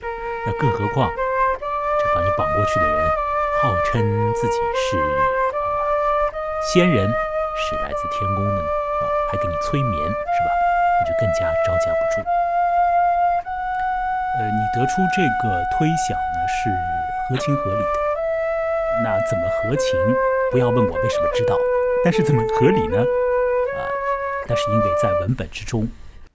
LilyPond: \new Staff \with { instrumentName = "flute" } { \time 4/4 \tempo 4 = 76 ais'4. c''8 d''4 dis''4 | d''4 ais'4 c''4 d''4 | dis''2 d''2~ | d''4 f''4 e''4. f''8~ |
f''4 fis''2.~ | fis''2 d''4 e''4~ | e''4 c''4 b'8 c''16 d''16 b'4 | a'4 b'4 cis''4 d''4 | }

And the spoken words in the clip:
那更何况，这把你绑过去的人，号称自己是啊仙人，是来自天宫的呢啊，还给你催眠，是吧？那就更加招架不住。呃，你得出这个推想呢，是合情合理的。那怎么合情？不要问我为什么知道，但是怎么合理呢？啊？那是因为在文本之中，